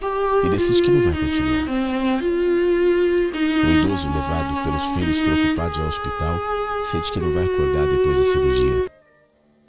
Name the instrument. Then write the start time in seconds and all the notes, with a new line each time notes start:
viola
0.01 G4
0.57 F4
1.12 D#4
1.66 C4
2.20 F4
3.33 D#4
3.87 C#4
5.01 D#4
5.57 G#4
7.20 F#4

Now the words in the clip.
e decide que não vai continuar. Um idoso levado pelos filhos preocupados ao hospital sente que não vai acordar depois da cirurgia.